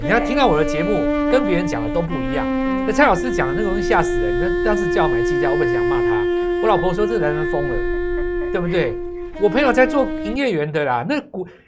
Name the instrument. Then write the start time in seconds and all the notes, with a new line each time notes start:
viola
0.01 D4
2.08 C4
3.12 F4
9.34 D#4